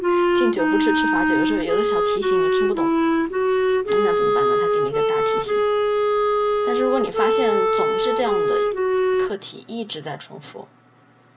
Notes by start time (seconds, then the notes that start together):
0.00 F4
0.55 D#4
1.65 G#4
2.19 F#4
2.73 E4
3.29 F#4
3.84 G#4
4.90 A4
5.45 G#4
7.13 A4
8.22 G#4
8.73 F#4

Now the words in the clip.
敬酒不吃吃罚酒，有时候有的小提醒你听不懂，那怎么办呢？他给你一个大提醒。但是如果你发现总是这样的课题一直在重复，